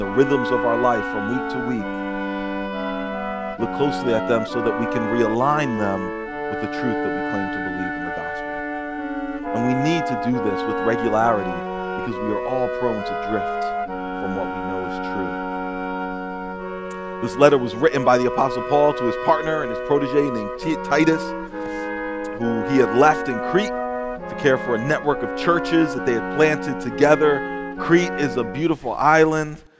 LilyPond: <<
  \new Staff \with { instrumentName = "flute" } { \time 4/4 \tempo 4 = 67 b'4 fis''2 e''4 | fis''8 e''8 d''4 cis''4 fis''4~ | fis''2~ fis''8 f''4 fis''8~ | fis''4. dis''4 f''4 fis''8~ |
fis''2~ fis''8 cis''4. | dis''2. cis''4 | b'4 cis''4 dis''4 cis''4 | b'4 ais'4 gis'4 ais'4 | }
  \new Staff \with { instrumentName = "oboe" } { \time 4/4 fis'2 b'2 | ais'4 fis'8 gis'8 a'2~ | a'2~ a'8 gis'4 cis''8~ | cis''8 b'8 ais'8 b'2 ais'8~ |
ais'1 | b'2. ais'4 | gis'4 fis'2 gis'4 | fis'8 f'8 fis'4 gis'4 fis'4 | }
  \new Staff \with { instrumentName = "clarinet" } { \time 4/4 d'4 cis'4 d'4 cis'8 b8 | cis'4 d'4 e'4 d'4~ | d'2.~ d'8 cis'8~ | cis'8 fis'2 gis'4 cis'8~ |
cis'2~ cis'8 fis'4.~ | fis'2.~ fis'8 e'8 | dis'4 cis'4 b4 gis4 | cis'1 | }
  \new Staff \with { instrumentName = "bassoon" } { \time 4/4 b4. a8 g2 | fis4 b4 a4 d4~ | d4 d'4 cis'8 b4 ais8~ | ais8 fis4 b4 gis4 fis8~ |
fis1 | b2. fis4 | gis4 ais4 b4 f4 | cis4 fis4 f4 fis4 | }
>>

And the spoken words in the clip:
the rhythms of our life from week to week look closely at them so that we can realign them with the truth that we claim to believe in the gospel. And we need to do this with regularity because we are all prone to drift from what we know is true. This letter was written by the Apostle Paul to his partner and his protege named Titus, who he had left in Crete to care for a network of churches that they had planted together. Crete is a beautiful island